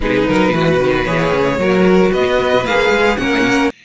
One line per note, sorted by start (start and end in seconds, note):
0.00 0.27 G#3
0.00 0.53 D#4
0.00 0.28 G#4
0.00 1.04 B4
0.28 0.52 F#3
0.28 0.51 A#4
0.51 0.78 E3
0.51 1.06 F#4
0.51 1.57 B4
0.79 1.05 D#3
1.04 1.32 E3
1.04 1.59 G#4
1.04 2.11 C#5
1.32 1.57 C#3
1.57 2.11 F#3
1.57 2.66 F#4
1.57 2.11 A#4
2.11 2.65 B3
2.11 3.17 B4
2.11 2.65 D#5
2.65 2.90 A#3
2.65 3.18 G#4
2.65 3.17 F5
2.90 3.16 G#3
3.17 3.70 A#3
3.17 3.70 C#4
3.17 3.70 A#4
3.17 3.70 F#5